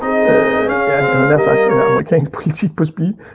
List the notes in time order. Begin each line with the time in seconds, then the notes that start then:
0.00 C4 D#4 G#4 D#5
0.65 C#4 F5
1.00 C4
1.33 G3 A#3 A#4 D#5
1.69 C#5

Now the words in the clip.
øh, ja, jeg har nær sagt, øh, amerikansk politik på speed,